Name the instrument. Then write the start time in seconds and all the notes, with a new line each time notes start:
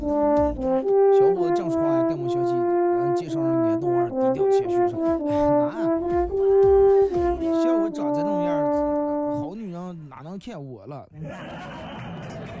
horn
0.00 D4
0.56 C4
0.82 G4
1.35 F4
1.61 E4
2.15 F4
3.27 E4
3.81 F4
4.09 C4
4.36 G4
4.64 F4
4.92 E4
5.18 D4
5.73 E4
6.00 F4
6.29 G4
7.10 F4
7.36 E4
7.90 D4